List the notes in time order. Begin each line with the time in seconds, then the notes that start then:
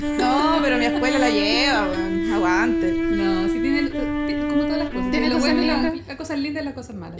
0.00 D4
1.94 E4
3.92 D4
4.92 B3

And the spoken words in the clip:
No, pero mi escuela la lleva, weón. Aguante. No, sí tiene, eh, como todas las cosas. Tiene lo cosas bueno y las cosas lindas y las cosas malas.